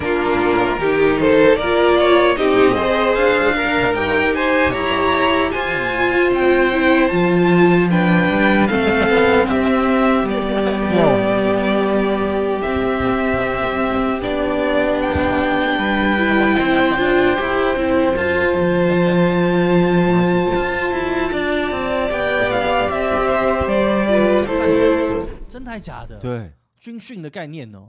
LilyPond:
<<
  \new Staff \with { instrumentName = "violin" } { \time 4/4 \tempo 4 = 76 ais'4. c''8 d''4 dis''4 | f''4 g''8 gis''8 ais''4 gis''4 | g''4 a''4 g''4 f''4 | e''4 d''2. |
e''2 d''4 g''4~ | g''2. a''4~ | a''1 | g''8 f''8 e''4 d''4 c''4 | }
  \new Staff \with { instrumentName = "violin" } { \time 4/4 f'4 g'8 a'8 ais'8 cis''8 g'8 c''8~ | c''8 ais'4 c''8 cis''4 c''4~ | c''2 b'4 a'4 | g'1~ |
g'1 | b'4 c''2.~ | c''2. d''4~ | d''4. c''4 b'8 a'4 | }
  \new Staff \with { instrumentName = "viola" } { \time 4/4 d'4 dis'4 f'4 dis'8 gis'8~ | gis'8 ais'8 g'2~ g'8 f'8~ | f'8 e'8 f'4 d'4 c'4~ | c'4 b2. |
c'2 d'2~ | d'8 e'4 f'8 g'8 e'8 f'4~ | f'1 | g'2~ g'8 f'8 e'4 | }
  \new Staff \with { instrumentName = "cello" } { \time 4/4 ais4 dis4 ais4 c'4 | d'4 dis'4 e'4 f'4 | c'4 f4. g8 a8 b8 | c'4 g2. |
c'2 b2 | g4 c'8 d'8 e'8 c'8 f'8 f8~ | f2 f'8 e'8 d'8 c'8 | b4 c'4 g4 a4 | }
>>